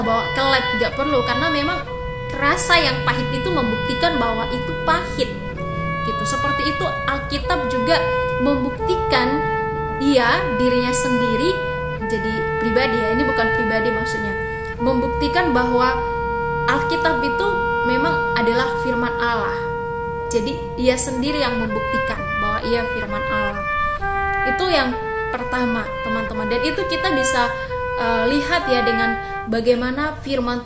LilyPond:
\new Staff \with { instrumentName = "oboe" } { \time 4/4 \tempo 4 = 65 b'4 cis''4 b'2~ | b'2 cis''2 | b'4. a'4. b'4~ | b'4 a'2. |
ais'1~ | ais'2. b'8 c''8 | d''8 b'8 c''8 d''8 g'4 a'8 b'8 | c''8 b'8 c''4 b'4 g'4 | }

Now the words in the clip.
bawa ke lab nggak perlu. Karena memang rasa yang pahit itu membuktikan bahwa itu pahit. Gitu. Seperti itu Alkitab juga membuktikan dia dirinya sendiri jadi pribadi ya. Ini bukan pribadi maksudnya. Membuktikan bahwa Alkitab itu memang adalah firman Allah. Jadi ia sendiri yang membuktikan bahwa ia firman Allah itu yang pertama teman-teman dan itu kita bisa uh, lihat ya dengan bagaimana firman